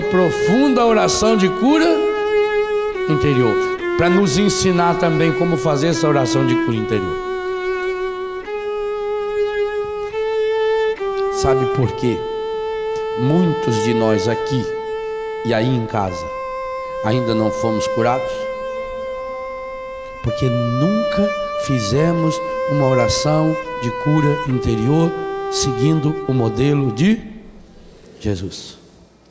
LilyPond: \new Staff \with { instrumentName = "violin" } { \time 4/4 \tempo 4 = 71 gis'4 fis'4 gis'4. fis'8~ | fis'8 f'8 fis'2 e'4 | fis'2 gis'2 | a'4 g'4 a'2~ |
a'2. c''4~ | c''1 | d''2 c''2 | b'4 g'2. | }